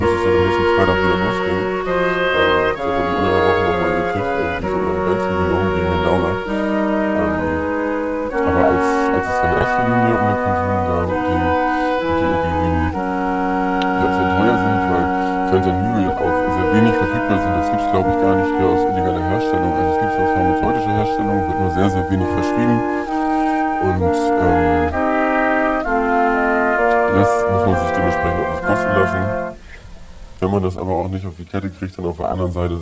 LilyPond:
<<
  \new Staff \with { instrumentName = "flute" } { \time 4/4 \tempo 4 = 65 cis''2 dis''4 f''4~ | f''4 cis''2 dis''4 | b'4 cis''4 dis''2 | fis''4 gis''4 fis''2~ |
fis''2~ fis''8 f''4. | fis''8. g''2.~ g''16 | gis''4 g''4 f''4 dis''4 | f''8 dis''8 d''4 c''2 | }
  \new Staff \with { instrumentName = "oboe" } { \time 4/4 ais'2 c''4 cis''4~ | cis''8 b'8 ais'2. | gis'4 fis'2. | b'2 ais'2~ |
ais'4. b'2 ais'8~ | ais'1~ | ais'2~ ais'8 gis'8 g'4 | f'2 g'4 f'4 | }
  \new Staff \with { instrumentName = "clarinet" } { \time 4/4 f'4 fis'2 gis'4~ | gis'4 fis'2 dis'4~ | dis'4 cis'4 b2 | dis'4 e'8 dis'8 cis'2~ |
cis'4. dis'2 d'8~ | d'8 dis'2.~ dis'8 | f'4 dis'4 d'4 dis'4 | c'4 ais2 a4 | }
  \new Staff \with { instrumentName = "bassoon" } { \time 4/4 ais4 fis4 f8 dis8 cis8 dis8 | f8 cis8 fis2 g4 | gis4 ais4 b2~ | b4 e4 fis2~ |
fis4. b8 ais8 gis4 ais8~ | ais8 dis2.~ dis8 | d'4 dis'4 ais4 c'4 | a4 ais4 e4 f4 | }
>>